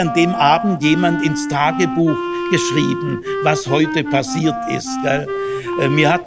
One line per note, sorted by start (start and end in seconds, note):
0.03 0.79 A#3
0.79 1.60 D4
1.62 2.02 C4
2.04 3.23 F4
3.23 3.63 G4
3.64 3.81 F4
3.81 4.01 D#4
4.01 4.22 D4
4.23 4.41 C4
4.41 4.82 A#3
4.82 5.22 C4
5.24 5.62 G4
5.62 6.23 F4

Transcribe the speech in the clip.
an dem Abend jemand ins Tagebuch geschrieben, was heute passiert ist. Äh, mir hat